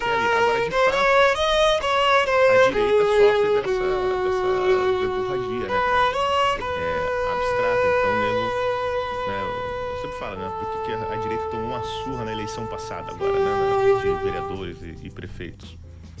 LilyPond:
\new Staff \with { instrumentName = "violin" } { \time 4/4 \tempo 4 = 132 ais'4. c''8 cis''4 dis''4 | cis''4 c''4 gis'2 | fis'1~ | fis'8 b'4 cis''4 b'4.~ |
b'1~ | b'2~ b'8. a'4~ a'16~ | a'1~ | a'4 g'2. | }